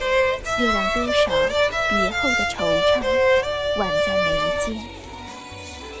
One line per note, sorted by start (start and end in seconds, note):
0.00 0.40 C5
0.45 1.06 E5
1.06 1.28 D5
1.28 1.50 C5
1.50 1.71 D5
1.71 2.11 E5
2.11 2.54 F5
2.58 3.01 D5
3.01 3.42 C5
3.42 4.71 D5